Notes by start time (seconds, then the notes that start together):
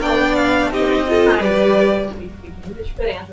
0.00 B3 D4 D5 G5
0.35 F5
0.70 C4 D#4 G4 D#5
1.07 F4 A4
1.39 G3 G4 B4 D5